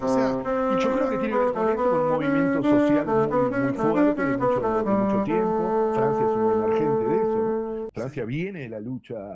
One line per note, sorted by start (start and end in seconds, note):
0.00 0.43 C3
0.43 1.30 C4
1.30 1.52 B3
1.54 1.76 A3
1.76 2.19 B3
2.19 2.61 C#4
2.61 3.05 D4
3.05 3.27 A3
3.29 3.50 B3
3.50 3.71 C#4
3.77 3.93 A3
3.93 4.15 D4
4.16 4.38 C#4
4.39 4.61 B3
4.61 4.83 A3
4.84 5.27 G3
5.27 7.89 A3